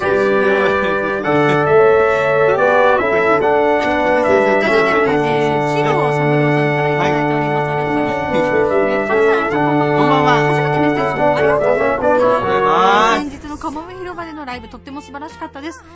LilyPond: <<
  \new Staff \with { instrumentName = "trumpet" } { \time 4/4 \tempo 4 = 145 d''2. fis''4 | e''2~ e''16 d''4 e''8.~ | e''16 fis''2 e''4.~ e''16~ | e''16 fis''2.~ fis''8.~ |
fis''1~ | fis''4 e''2 fis''4~ | fis''1 | e''4 d''8 cis''2~ cis''8 | }
  \new Staff \with { instrumentName = "horn" } { \time 4/4 b'2. d''4~ | d''16 cis''2 b'4 a'8.~ | a'4~ a'16 b'2 a'8.~ | a'1~ |
a'1 | b'2 a'2~ | a'2. d''4~ | d''8 cis''8 b'4 ais'2 | }
  \new Staff \with { instrumentName = "trombone" } { \time 4/4 g'2. a'4~ | a'2~ a'16 fis'4 e'8.~ | e'16 d'2. cis'8.~ | cis'16 d'2.~ d'8.~ |
d'1~ | d'2 cis'4 d'4~ | d'2~ d'8 e'8 d'8 cis'8 | b8 cis'8 d'8 e'8 fis'2 | }
  \new Staff \with { instrumentName = "tuba" } { \time 4/4 g2. d4 | a2~ a16 b4 cis'8.~ | cis'16 d'4 b4 g4 a8.~ | a16 d2.~ d8.~ |
d2. d'8 cis'8 | b8 a8 g4 a4 d4~ | d2 d'8 cis'8 b8 a8 | gis8 ais8 b4 fis2 | }
>>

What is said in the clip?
珍しいですねっと。ああ、おかしい。ラジオネーム、はいえー、ジロー三郎さんからいただいております。ありがとうございます。えー、カズさん、あゆみさん、こんばんは。こんばんは初めてメッセージします。ありがとうございます。ありがとうございます先日のカモメ広場でのライブ、とっても素晴らしかったです。